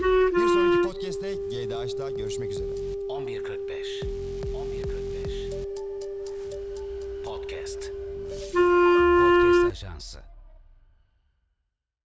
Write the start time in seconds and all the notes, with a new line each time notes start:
0.00 F#4
0.30 F4
0.88 G4
8.52 F4